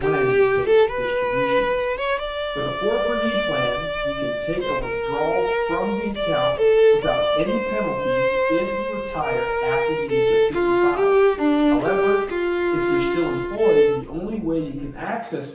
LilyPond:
\new Staff \with { instrumentName = "violin" } { \time 4/4 \tempo 4 = 137 g'4. a'8 b'2~ | b'8 cis''8 d''2.~ | d''2~ d''8 c''8 ais'4~ | ais'2 d''4 a'4 |
d''4 c''2.~ | c''4 ais'2 a'4 | f'4 g'4 d'4 g'4 | f'2. a'4 | }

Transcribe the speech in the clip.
when you take distributions. With a 403b plan, you can take a withdrawal from the account without any penalties if you retire after the age of 55. However, if you're still employed, the only way you can access